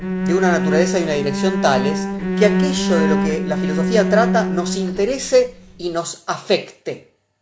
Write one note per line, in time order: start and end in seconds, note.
0.00 1.09 F#3
1.09 2.18 G3
2.22 2.75 F#3
2.75 3.29 G3
3.31 4.95 F#3